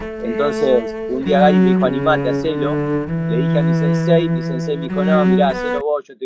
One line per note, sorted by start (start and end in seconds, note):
0.00 1.21 A3
1.25 1.84 F#3
1.84 2.45 C#3
2.46 3.07 D3
3.07 4.88 E3
4.88 5.50 F#3
5.52 5.81 B3